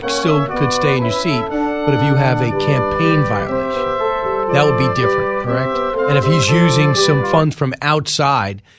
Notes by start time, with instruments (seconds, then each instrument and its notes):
0.00 tuba A#3, trombone C#4, saxophone C#5, oboe F#5
0.25 oboe E5
0.47 tuba B3, trombone F#4, saxophone B4, oboe D5
1.00 tuba C#4, trombone E4, oboe E5
1.26 saxophone A4
1.50 tuba D4, trombone D4, oboe F#5
2.00 tuba D3
2.49 tuba G3, saxophone B4, oboe D5
2.99 trombone G4
3.46 tuba C4, saxophone C5, oboe E5
3.74 tuba B3
3.98 tuba A3, trombone A4
4.24 tuba G3
4.46 tuba F3, oboe D5
4.95 tuba G3, trombone G4, saxophone B4
5.47 tuba C4, saxophone C5, oboe E5
5.72 tuba B3
5.92 tuba A3, trombone C4, oboe F5
6.21 tuba G3, oboe E5
6.46 tuba F3, trombone A4, oboe D5
6.94 tuba G3, trombone G4, saxophone B4
7.21 trombone F4